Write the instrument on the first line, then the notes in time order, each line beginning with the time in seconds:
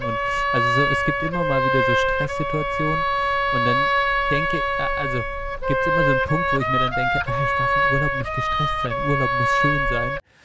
oboe
0.00 C#5
1.31 C5
2.27 C#5
5.61 C5
6.27 C#5
6.59 D#5
6.91 F5
7.26 C#5
8.24 D#5
8.89 C#5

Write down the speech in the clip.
Und also so, es gibt immer mal wieder so Stresssituationen. Und dann denke, also gibt es immer so einen Punkt, wo ich mir dann denke, ah, ich darf im Urlaub nicht gestresst sein, Urlaub muss schön sein.